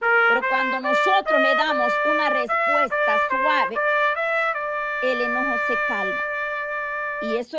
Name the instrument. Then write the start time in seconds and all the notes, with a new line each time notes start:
trumpet
0.01 A#4
0.41 C5
0.83 D5
1.25 D#5
1.68 D5
2.48 E5
2.90 D5
3.29 C5
3.74 D5
4.15 E5
4.54 D5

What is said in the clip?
pero cuando nosotros le damos una respuesta suave, el enojo se calma. Y eso